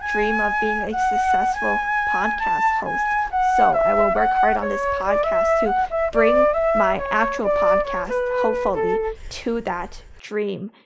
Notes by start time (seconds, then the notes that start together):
0.00 G#5
0.91 F#5
1.53 G#5
2.39 A5
2.85 G#5
3.30 F#5
3.73 E5
4.14 F#5
4.60 C#5
5.05 D5
5.23 E5
5.65 F#5
5.90 E5
6.13 D5
6.53 E5
6.97 C#5
7.43 D5
7.84 C#5
8.08 B4
8.73 A4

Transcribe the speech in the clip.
dream of being a successful podcast host. So I will work hard on this podcast to bring my actual podcast, hopefully, to that dream